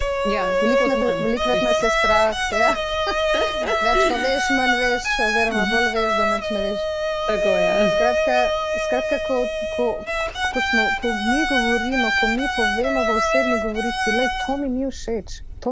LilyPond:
\new Staff \with { instrumentName = "violin" } { \time 4/4 \tempo 4 = 131 cis''2. dis''4 | e''4 fis''8 e''8 dis''2 | e''4 fis''2 gis''4 | fis''4 e''4 dis''2~ |
dis''1~ | dis''2 e''8 fis''8 g''4 | fis''2 g''4 fis''4 | e''2 fis''2 | }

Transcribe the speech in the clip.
Ja, Velikrat velik nas je strah. Ja. Več, ko veš, manj veš, oziroma Mhm. bolj veš, da neč ne veš. Tako je. Ja. Skratka, skratka ko, ko, ko, smo, ko mi govorimo, ko mi povemo v osebni govorici, da to mi ni všeč, to